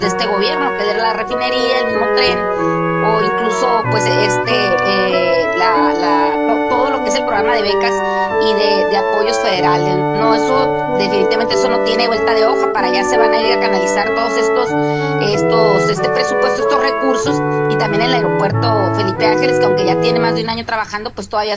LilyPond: <<
  \new Staff \with { instrumentName = "trumpet" } { \time 4/4 \tempo 4 = 94 cis''2 dis''2 | cis''2 b'4 d''4 | e''4 fis''2. | ais''4 a''4. g''8 fis''4~ |
fis''2 e''2 | d''4 e''2 fis''4 | e''4 d''4 cis''4 b'4~ | b'4 a'4 b'4 gis'4 | }
  \new Staff \with { instrumentName = "horn" } { \time 4/4 ais'2 b'2~ | b'4 ais'4 fis'4 b'4~ | b'8 a'2~ a'8 d''4~ | d''2 cis''4 a'4~ |
a'4 b'2 a'8 g'8 | fis'4 b'4 a'2 | gis'4 a'8 b'8 cis''8 a'4. | gis'4 e'4 fis'4 e'4 | }
  \new Staff \with { instrumentName = "trombone" } { \time 4/4 fis'2. gis'4~ | gis'4 fis'8 e'8 d'4 fis'4 | e'4 d'2. | g'8 fis'8 e'8 d'8 e'4 d'4~ |
d'2. cis'4 | d'2 cis'4 d'8 cis'8 | b4 fis'4 e'4 fis'4 | e'8 d'8 cis'4 b2 | }
  \new Staff \with { instrumentName = "tuba" } { \time 4/4 fis2 b8 ais8 gis8 fis8 | e4 fis4 b,4 b4 | cis'4 d'4. cis'8 b8 a8 | g4 a2 d4 |
d'8 cis'8 b8 a8 g4 a4 | b8 a8 g4 a4 d4 | e4 fis8 gis8 a4 d4 | e4 a,4 dis4 e4 | }
>>